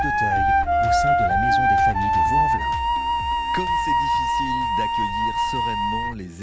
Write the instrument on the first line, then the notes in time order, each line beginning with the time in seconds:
flute
0.00 G#5
0.31 G5
0.65 F5
1.27 G5
1.93 A5
2.58 A#5